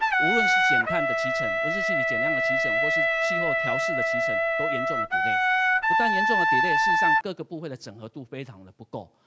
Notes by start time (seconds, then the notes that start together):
0.00 A5
0.12 F#5
0.86 E5
5.10 F#5
5.82 A5